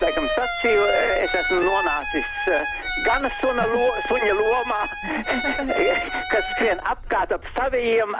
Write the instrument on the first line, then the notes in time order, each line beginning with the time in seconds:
violin
0.00 D#5
0.41 F5
1.22 F#5
1.60 A5
2.01 G#5
2.82 F#5
3.22 G#5
5.23 F#5
5.68 F5
6.06 F#5